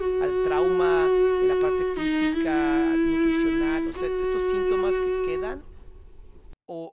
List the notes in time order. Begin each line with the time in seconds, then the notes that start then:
0.00 F#4
1.96 D#4
2.34 E4
3.95 F#4